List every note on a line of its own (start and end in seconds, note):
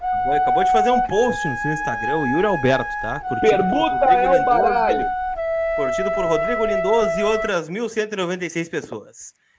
0.00 1.07 F#5
1.08 3.21 G#5
3.21 5.35 F#5
5.35 7.50 E5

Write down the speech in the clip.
Acabou, acabou de fazer um post no seu Instagram, o Yuri Alberto, tá? Curtido Rodrigo é o Lindoso, baralho. Curtido por Rodrigo Lindoso e outras 1.196 pessoas.